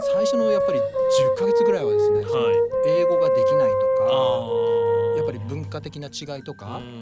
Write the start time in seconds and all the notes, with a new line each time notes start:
0.00 C#5
0.92 C5
1.36 A#4
1.78 G#4
2.26 A#4
2.69 C5
4.47 A#4